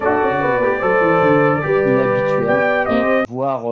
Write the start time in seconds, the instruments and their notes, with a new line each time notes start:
0.00 tuba D4, trombone F#4, horn A4, trumpet D5
0.22 tuba C#4
0.40 tuba B3, horn B4
0.62 trombone G4
0.79 tuba F#3, trombone A4, horn C5
1.00 tuba E3
1.21 tuba D3
1.62 tuba G3, trombone G4, horn B4
2.45 tuba B3, horn D5, trumpet G5
2.85 tuba C4, horn C5, trumpet D#5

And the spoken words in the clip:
d'un peu euh, inhabituel mm. voire